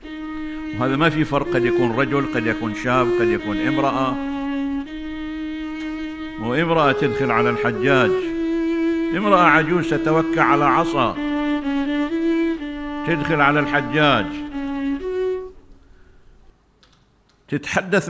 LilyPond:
\new Staff \with { instrumentName = "viola" } { \time 4/4 \tempo 4 = 124 dis'2. f'4 | dis'2 f'4 dis'4 | cis'2 dis'2~ | dis'2 gis'2 |
fis'4 e'2 dis'4 | e'2. d'4 | cis'8 d'8 e'4 d'2~ | d'2 cis'4 fis'4 | }